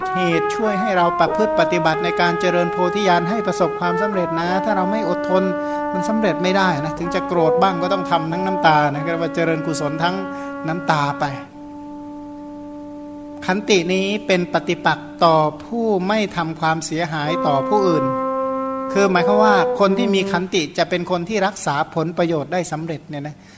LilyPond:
\new Staff \with { instrumentName = "trombone" } { \time 4/4 \tempo 4 = 94 fis'8 gis'8 fis'8 f'8 dis'4 gis'4~ | gis'2 a'8 e'8 d'4~ | d'2. cis'8 b8 | cis'4 d'4 cis'2~ |
cis'2 d'2~ | d'1~ | d'2. c'4~ | c'2 b4 g4 | }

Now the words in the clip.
เหตุช่วยให้เราประพฤติปฏิบัติในการเจริญโพธิญาณให้ประสบความสำเร็จนะ ถ้าเราไม่อดทนมันสำเร็จไม่ได้นะถึงจะโกรธบ้างก็ต้องทำทั้งน้ำตานะก็ว่าเจริญกุศลทั้งน้ำตาไปขันตินี้เป็นปฏิปักษ์ต่อผู้ไม่ทำความเสียหายต่อผู้อื่นคือหมายความว่าคนที่มีขันติจะเป็นคนที่รักษาผลประโยชน์ได้สำเร็จเนี่ยนะ